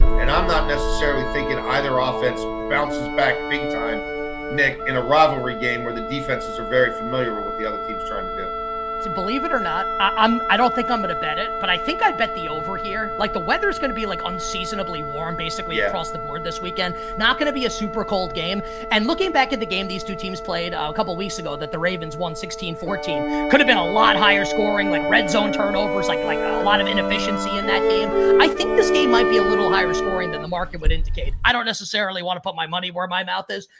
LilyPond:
<<
  \new Staff \with { instrumentName = "oboe" } { \time 4/4 \tempo 4 = 63 cis''2. fis''4~ | fis''4 e''2.~ | e''1~ | e''1~ |
e''1~ | e''1 | fis''1 | e''2 d''2 | }
  \new Staff \with { instrumentName = "viola" } { \time 4/4 a'1~ | a'1~ | a'1~ | a'1~ |
a'1~ | a'1~ | a'2. b'4~ | b'4 a'8 g'8 fis'2 | }
  \new Staff \with { instrumentName = "horn" } { \time 4/4 e'2. d'4~ | d'4 cis'2.~ | cis'1~ | cis'1~ |
cis'1~ | cis'1 | d'1~ | d'4 cis'4 a2 | }
  \new Staff \with { instrumentName = "bassoon" } { \time 4/4 a2 a,4 d4~ | d4 a2.~ | a1~ | a1~ |
a1~ | a1 | d'4 d4 d'8 cis'8 b8 a8 | g4 a4 d2 | }
>>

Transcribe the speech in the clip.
And I'm not necessarily thinking either offense bounces back big time, Nick, in a rivalry game where the defenses are very familiar with what the other team's trying to do believe it or not, I, I'm I don't think I'm gonna bet it, but I think I'd bet the over here. Like the weather's gonna be like unseasonably warm basically yeah. across the board this weekend. Not gonna be a super cold game. And looking back at the game these two teams played uh, a couple weeks ago that the Ravens won 16-14, could have been a lot higher scoring, like red zone turnovers, like like a lot of inefficiency in that game. I think this game might be a little higher scoring than the market would indicate. I don't necessarily want to put my money where my mouth is.